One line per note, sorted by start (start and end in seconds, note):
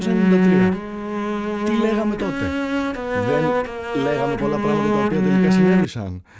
0.00 0.73 F#3
0.73 2.19 G#3
2.22 2.94 C#4
2.94 3.65 B3
3.65 4.38 A#3
4.40 5.11 G#3
5.11 5.84 F#3